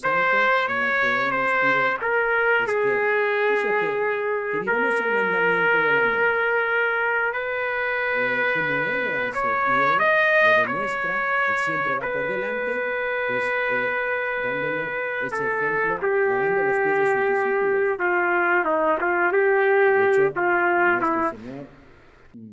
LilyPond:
\new Staff \with { instrumentName = "trumpet" } { \time 4/4 \tempo 4 = 90 c''4 cis''4 c''4 ais'4 | gis'2. ais'4~ | ais'2. b'4~ | b'2 cis''4 dis''4 |
cis''2 b'2~ | b'2. a'4 | g'2. f'4 | dis'8 f'8 g'4. f'4 e'8 | }